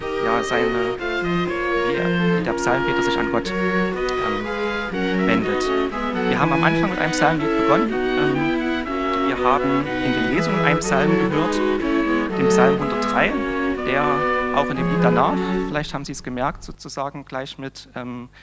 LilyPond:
<<
  \new Staff \with { instrumentName = "oboe" } { \time 4/4 \tempo 4 = 122 dis''2 f''8 dis''8 cis''4 | c''4 ais'2 cis''4 | dis''4 f''4 fis''8 e''8 dis''4 | e''8 fis''8 gis''4 fis''4 e''4 |
fis''4 g''8 fis''8 e''4 dis''8 e''8 | fis''4 e''4 dis''8 cis''8 b'4 | cis''4 dis''4 e''4 cis''4 | d''2 cis''8 b'8 a'4 | }
  \new Staff \with { instrumentName = "viola" } { \time 4/4 ais'4 a'8 ais'8 c''4. ais'8~ | ais'8 a'8 f'2 ais'4 | b'2 ais'4 fis'4 | gis'8 a'8 b'2 a'4 |
fis'4 e'4 fis'2 | b'2 a'4 gis'8 fis'8 | e'4 a'4 gis'4 fis'4~ | fis'2 gis'4 fis'4 | }
  \new Staff \with { instrumentName = "viola" } { \time 4/4 g'4 fis'4 f'2~ | f'8. dis'16 cis'2 fis'4~ | fis'4 gis'4 cis'4 dis'8 cis'8 | b4 e'4 dis'4 e'4 |
b2 cis'4 b8 cis'8 | dis'4 gis'4 fis'8 e'8 dis'4 | cis'8 b8 a4 b4 cis'4 | b2 gis4 cis'4 | }
  \new Staff \with { instrumentName = "cello" } { \time 4/4 dis'8 cis'8 c'8 ais8 a8 f8 ais4 | f4 ais2 fis4 | b8 ais8 gis4 fis4 b8 a8 | gis8 fis8 e4 b4 cis'4 |
dis'4 e'4 ais4 b4 | b,4 e4 fis4 gis4 | a8 gis8 fis4 gis4 ais4 | b2 f4 fis4 | }
>>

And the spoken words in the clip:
ja, seine wie, wie der Psalmbeter sich an Gott ähm, wendet. Wir haben am Anfang mit einem Psalmlied begonnen. Ähm, wir haben in den Lesungen einen Psalm gehört, den Psalm 103, der auch in dem Lied danach, vielleicht haben Sie es gemerkt, sozusagen gleich mit ähm,